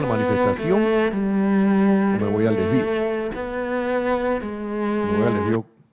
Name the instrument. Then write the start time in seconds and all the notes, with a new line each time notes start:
cello
0.00 B3
0.58 A3
1.11 G3
2.19 A3
3.34 B3
4.41 G#3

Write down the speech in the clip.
la manifestación, o me voy al desvío. Me voy al desvío